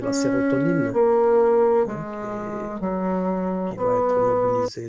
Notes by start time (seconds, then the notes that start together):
0.00 C#4
0.93 A#3
1.86 G#3
2.80 F#3
3.76 B3